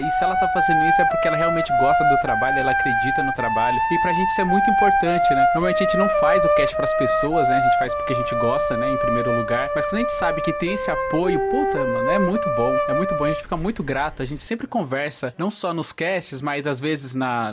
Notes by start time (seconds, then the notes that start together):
0.00 F#5
0.56 G5
1.10 E5
1.67 F5
2.25 G5
3.37 A5
4.47 G5
5.04 F5
5.60 D#5
6.13 D5
6.71 D#5
7.30 F5
7.86 D5
10.65 C5
11.21 G4
11.75 C5
12.32 D5